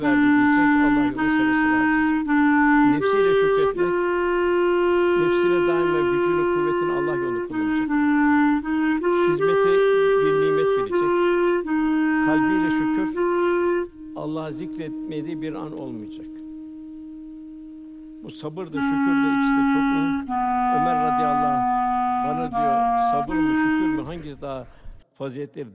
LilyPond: \new Staff \with { instrumentName = "clarinet" } { \time 4/4 \tempo 4 = 80 d'4. dis'4. d'4 | g'4 f'2.~ | f'2 dis'8 d'4 dis'8 | f'8 g'2 f'4 dis'8~ |
dis'4. f'4 dis'4.~ | dis'1~ | dis'4 cis'2 b4~ | b2 ais4 dis'4 | }